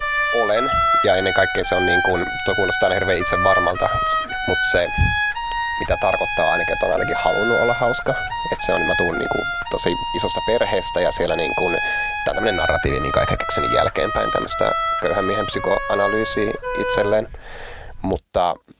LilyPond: \new Staff \with { instrumentName = "oboe" } { \time 4/4 \tempo 4 = 112 d''4 e''4 fis''4 g''4 | fis''2 d''4 dis''4 | fis''4 gis''4 ais''4 gis''4~ | gis''4 f''2 fis''8 ais''8 |
gis''4 f''4 ais''2~ | ais''4 gis''2 fis''4 | dis''4 e''4 dis''4 e''4 | dis''4 cis''2 b'4 | }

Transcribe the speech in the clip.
Olen, ja ennen kaikkea se on niin kuin, tuo kuulostaa hirveän itse varmalta, mutta se, mitä tarkoittaa ainakin, että on ainakin halunnut olla hauska. Että se on, mä tuun niin kuin tosi isosta perheestä ja siellä niin kuin, tämä on tämmöinen narratiivi, minkä ehkä keksinyt jälkeenpäin tämmöistä köyhän miehen psykoanalyysiä itselleen. Mutta